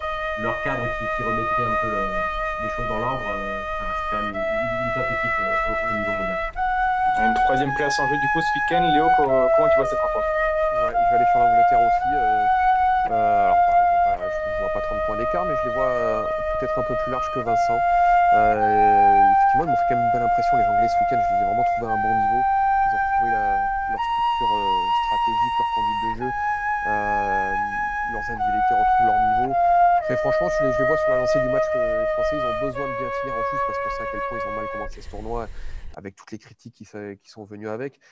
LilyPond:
\new Staff \with { instrumentName = "flute" } { \time 4/4 \tempo 4 = 55 dis''1 | e''2 fis''4 gis''4 | fis''8 e''8 dis''4 f''4 fis''4 | f''4 dis''2. |
f''4 g''4 f''2 | g''2 ais''2 | gis''2 fis''4 f''8 dis''8~ | dis''2 cis''2 | }